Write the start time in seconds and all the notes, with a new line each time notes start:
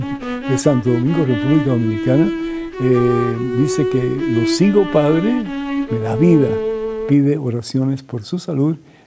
0.00 C#4
0.20 B3
0.41 C#4
0.63 D4
0.86 E4
1.06 C#4
1.27 D4
1.67 E4
2.72 F#4
2.93 G4
3.34 F#4
4.19 E4
4.60 D4
5.44 C#4
5.87 A3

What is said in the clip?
de Santo Domingo, República Dominicana, eh, dice que lo sigo, Padre, me da vida, pide oraciones por su salud